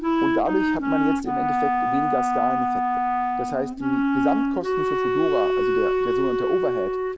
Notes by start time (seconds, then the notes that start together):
0.00 E4
0.43 D#4
0.78 C#4
1.24 B3
3.77 C#4
4.61 F#4